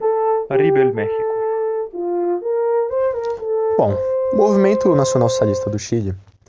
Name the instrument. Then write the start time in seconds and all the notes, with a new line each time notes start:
horn
0.00 A4
0.50 G4
0.94 A4
1.93 F4
2.41 A#4
2.89 C5
3.13 A#4
3.38 A4
3.87 C5